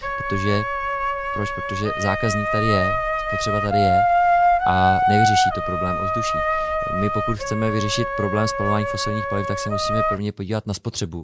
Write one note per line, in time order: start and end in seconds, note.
0.01 1.84 C#5
1.84 3.68 D#5
3.69 4.59 F5
4.59 5.50 F#5
5.50 7.35 D#5
7.38 9.69 C#5
9.69 10.15 D#5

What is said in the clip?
Protože, proč? Protože zákazník tady je, spotřeba tady je a nevyřeší to problém ovzduší. My pokud chceme vyřešit problém spalování fosilních paliv, tak se musíme prvně podívat na spotřebu